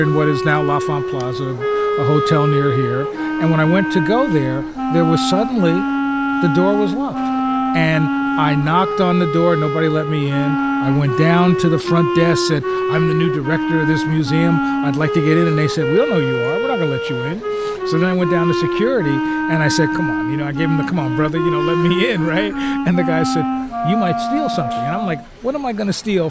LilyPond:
\new Staff \with { instrumentName = "clarinet" } { \time 4/4 \tempo 4 = 76 fis'2 gis'2 | dis'2 c'4 cis'4~ | cis'4 c'4 cis'4 gis'4~ | gis'4 cis'4 fis'4 f'4 |
fis'4 dis'4 cis'4 gis'4 | ais'2 gis'8 fis'8 f'4 | dis'2 cis'8 dis'8 f'4 | dis'8 cis'8 c'4 ais2 | }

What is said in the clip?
in what is now L'Enfant Plaza, a hotel near here. And when I went to go there, there was suddenly the door was locked. And I knocked on the door, nobody let me in. I went down to the front desk, said, I'm the new director of this museum. I'd like to get in. And they said, We don't know who you are. We're not going to let you in. So then I went down to security and I said, Come on. You know, I gave him the, Come on, brother, you know, let me in, right? And the guy said, You might steal something. And I'm like, What am I going to steal